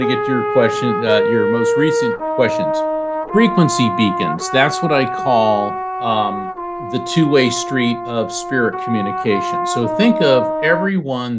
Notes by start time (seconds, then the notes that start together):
0.00 G#4
1.06 A#4
2.18 D#4
3.28 F4
4.38 F#4
6.56 F4
8.72 F#4
9.27 F4
9.81 D#4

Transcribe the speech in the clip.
to get to your question, uh, your most recent questions. Frequency beacons. That's what I call um, the two way street of spirit communication. So think of everyone